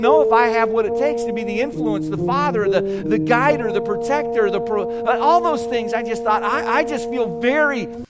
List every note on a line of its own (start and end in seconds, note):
0.00 0.86 A3
0.86 1.72 A#3
1.72 2.16 D#3
2.17 2.60 F3
2.60 3.00 G3
3.00 3.43 D#3
3.47 8.04 A#3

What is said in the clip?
know if I have what it takes to be the influence, the father, the, the guider, the protector, the pro, uh, all those things. I just thought, I, I just feel very,